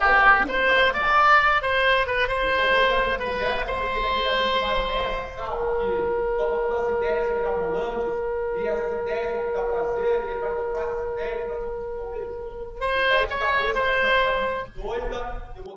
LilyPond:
\new Staff \with { instrumentName = "oboe" } { \time 4/4 \tempo 4 = 131 g'4 c''4 d''4. c''8~ | c''8 b'8 c''2 b'4 | c''1 | ais'1~ |
ais'1~ | ais'1~ | ais'1 | c''4 cis''4 c''2 | }